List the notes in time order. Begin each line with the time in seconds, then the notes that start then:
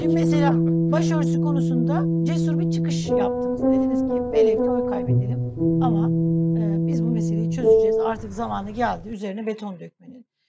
0.00 E3
3.08 B3
3.61 C4
4.08 B3
4.32 A3
4.57 B3
5.07 B2
5.57 E3
7.63 A3